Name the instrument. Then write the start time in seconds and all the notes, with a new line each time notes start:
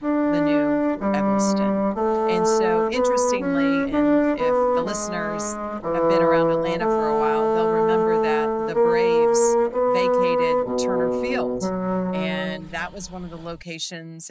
bassoon
0.00 D4
1.00 G3
1.94 A3
2.93 B3
3.39 C#4
3.91 D4
4.37 B3
4.83 G#3
5.82 E3
6.78 A3
8.73 A#3
9.71 B3
10.64 B2
11.60 F#3